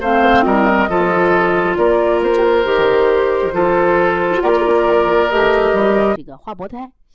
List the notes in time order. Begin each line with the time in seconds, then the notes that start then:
0.00 A3 C4 C5 F5
0.43 G3 A#4 D#5
0.88 F3 F4 A4
1.76 A#3 A#4 D5
2.22 C5
2.64 D#3 G4
3.52 F3 F4 A4
4.42 A#3 A#4 D5
5.29 A3 G4 D#5
5.73 G3